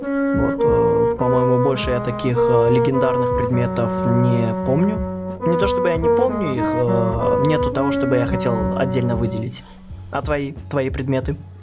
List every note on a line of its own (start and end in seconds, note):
0.00 0.57 C#4
0.57 1.15 A#3
1.17 1.73 B3
1.73 2.31 G#3
2.33 2.91 A#3
2.91 3.49 B3
3.51 5.39 F#3
5.39 5.97 B3
6.01 6.26 A#3
6.26 6.55 G#3
6.55 6.84 D#4
6.86 7.15 F#3
7.17 7.72 B3
7.72 8.29 C#4
8.29 9.45 F#3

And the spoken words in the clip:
Вот, э, по-моему, больше я таких э, легендарных предметов не помню. Не то чтобы я не помню их, нету того, чтобы я хотел отдельно выделить. А твои, твои предметы?